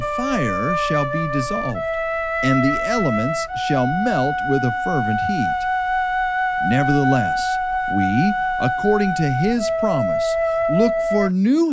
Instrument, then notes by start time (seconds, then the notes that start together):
flute
0.00 D5
1.73 E5
3.47 F#5
9.56 E5